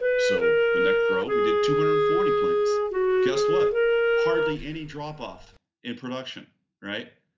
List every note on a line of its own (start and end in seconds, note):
0.00 0.40 B4
0.40 1.23 A#4
1.26 2.91 G#4
2.91 3.31 F#4
3.31 3.71 G#4
3.71 4.55 A#4